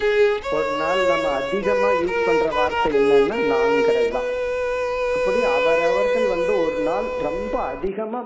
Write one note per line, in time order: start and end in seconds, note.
0.00 0.41 G#4
0.42 1.62 C#5
1.62 2.04 B4
2.07 2.48 A#4
2.51 2.69 B4
2.69 2.90 A#4
2.91 3.32 G#4
3.32 4.10 A#4
4.10 7.83 B4